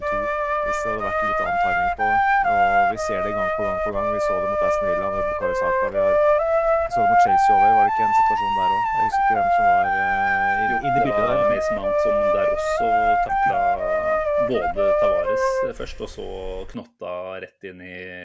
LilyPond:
\new Staff \with { instrumentName = "flute" } { \time 4/4 \tempo 4 = 122 d''2 dis''4 f''4 | g''4 f''4 dis''2 | d''2. c''4 | d''4 e''4 f''8. g''4~ g''16 |
a''4 ais''4 a''8 g''8 f''4 | g''2 f''8 dis''8 d''8 dis''8 | d''4. dis''8 f''4 g''8 f''8 | dis''4 d''8 dis''16 f''16 d''4 c''4 | }